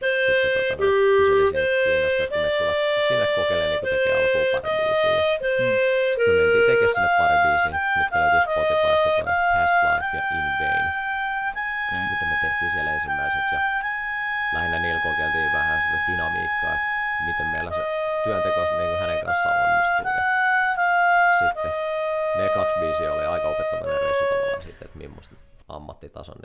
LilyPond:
\new Staff \with { instrumentName = "clarinet" } { \time 4/4 \tempo 4 = 78 c''4 g'4 c''4 d''4~ | d''4 c''4 dis''4 c''4 | ais'4 f''4 g''8 f''8 dis''4 | f''4 g''2 gis''4~ |
gis''4 g''4 gis''2~ | gis''2. dis''4~ | dis''4 f''4 fis''4 f''4 | dis''2. cis''4 | }